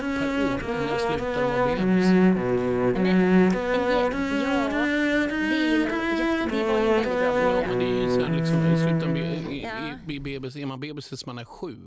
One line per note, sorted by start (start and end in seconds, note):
0.00 0.59 C#4
0.60 1.18 A#3
1.18 1.76 B3
1.76 2.35 F#3
2.36 2.94 B2
2.94 3.53 F#3
3.53 4.11 B3
4.11 4.70 C#4
4.70 5.29 D4
5.29 5.88 D#4
5.90 6.48 E4
6.49 7.03 A3
7.03 7.62 B3
7.66 8.24 B2
8.26 9.44 E3